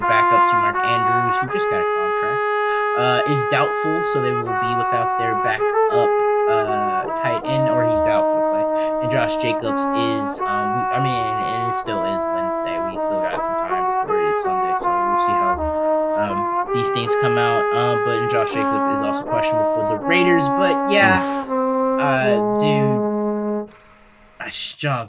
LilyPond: \new Staff \with { instrumentName = "trombone" } { \time 4/4 \tempo 4 = 81 f'4 fis'4 gis'2~ | gis'2 fis'4. gis'16 a'16 | gis'4 fis'8 e'8 dis'2~ | dis'4 cis'4 fis'2 |
e'4. dis'8 e'8 fis'8 gis'8 fis'8 | f'4 dis'4 f'8 g'8 gis'4~ | gis'4 cis'4 dis'4 cis'4~ | cis'4 c'4 gis2 | }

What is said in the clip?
back up to Mark Andrews, who just got a contract. Uh, is doubtful, so they will be without their backup uh tight end, or he's doubtful to play. And Josh Jacobs is um, we, I mean, and it still is Wednesday. We still got some time before it is Sunday, so we'll see how um these things come out. Uh, but and Josh Jacobs is also questionable for the Raiders. But yeah, Oof. uh, dude, Jon